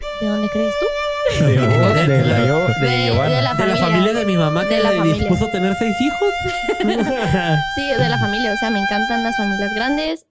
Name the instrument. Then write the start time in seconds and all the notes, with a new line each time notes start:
violin
0.01 D5
1.58 E5
2.08 F5
3.12 E5
4.14 D5
5.18 F5
6.97 G5